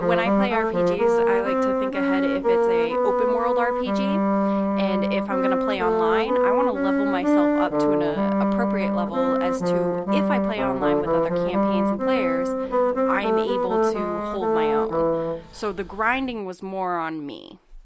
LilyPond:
\new Staff \with { instrumentName = "bassoon" } { \time 4/4 \tempo 4 = 125 f8 g8 a8 f8 ais4 c'4 | cis'4 ais4 b2 | g2. c'4 | a4 b4 cis'4 d'4 |
d4 g2 c'4 | f4 g4 c8 d8 e8 f8 | g4 c'4. b8 c'8 a8 | b8 a8 gis4 a4 e4 | }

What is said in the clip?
When I play RPGs, I like to think ahead if it's a open world RPG and if I'm going to play online, I want to level myself up to an uh, appropriate level as to if I play online with other campaigns and players, I'm able to hold my own. So the grinding was more on me.